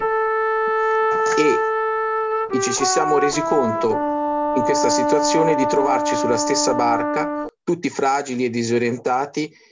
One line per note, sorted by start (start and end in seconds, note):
0.00 2.49 A4
2.49 2.77 G4
2.79 3.32 F#4
3.32 3.88 E4
3.89 7.49 D4